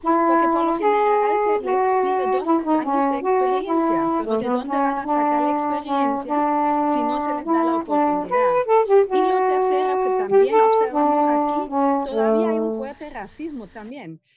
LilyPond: \new Staff \with { instrumentName = "saxophone" } { \time 4/4 \tempo 4 = 149 e'2 gis'2 | fis'2 e'8 dis'8 cis'4 | fis'4 e'4. a8 b8 cis'8~ | cis'8 d'2 cis'4 d'8~ |
d'2~ d'8 e'4 d'8~ | d'8 b'4 a'8 g'8 fis'4.~ | fis'4. g'8 a'4 d'4~ | d'4 cis'4 a2 | }